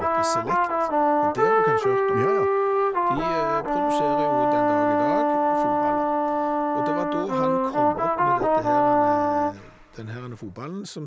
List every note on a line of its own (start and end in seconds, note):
0.00 0.45 E4
0.48 0.70 F4
0.70 0.90 E4
0.90 1.35 D4
1.37 1.82 A4
1.82 2.94 G4
2.94 3.17 F4
3.18 3.64 E4
3.64 7.27 D4
7.27 7.72 C4
7.72 7.95 D4
7.97 8.17 E4
8.17 8.40 F4
8.42 8.63 D#4
8.63 9.54 D4